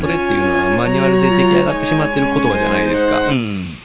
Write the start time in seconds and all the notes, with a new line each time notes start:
0.00 C#4 F4 C#5 G#5
0.85 F#3 F#4 A#5
1.28 F4
1.67 G#3 D#4 G#5
2.14 C#4
2.52 D#4 C5
2.93 F#5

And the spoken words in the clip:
それっていうのはマニュアルで出来上がってしまってる言葉じゃないですか、うん、